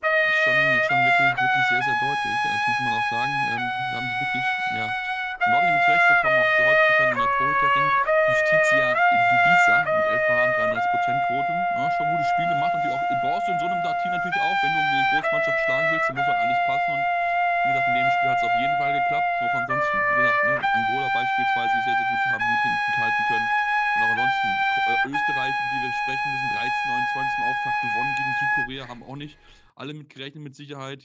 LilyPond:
\new Staff \with { instrumentName = "trumpet" } { \time 4/4 \tempo 4 = 67 dis''4 f''8 fis''8 gis''2 | fis''2 f''4 dis''4 | cis''4 dis''4 f''4 dis''4 | f''1 |
g''4 e''4 f''2~ | f''2 d''4 g''4~ | g''4 gis''2 g''4 | gis''1 | }